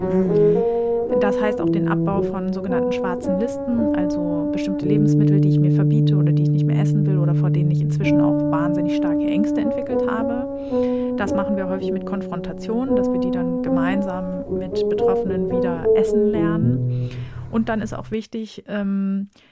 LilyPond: \new Staff \with { instrumentName = "tuba" } { \time 4/4 \tempo 4 = 112 fis8 gis8 ais4 b4 e4 | fis4 b4 cis'4 d'4~ | d'4 d2.~ | d2. d'4~ |
d'2 cis'8 b8 cis'4 | b4 cis'4 fis2 | b4. c'8 cis'4 fis8 gis8 | ais8 fis8 b8 a8 gis8 e8 b,4 | }